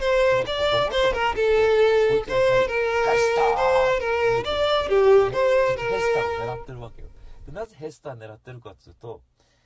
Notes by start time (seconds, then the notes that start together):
0.00 C5
0.46 D5
0.91 C5
1.13 A#4
1.35 A4
2.28 C5
2.67 A#4
3.56 C5
3.99 A#4
4.44 D5
4.89 G4
5.33 C5
5.76 A#4